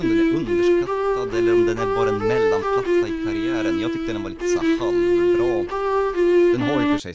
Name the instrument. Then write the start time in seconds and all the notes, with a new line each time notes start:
viola
0.01 E4
0.46 F4
0.86 G4
1.32 F4
1.76 G4
2.20 A4
2.62 G4
2.85 F4
3.05 E4
4.40 F4
4.60 E4
4.79 F4
5.70 G4
6.14 F4
6.59 D4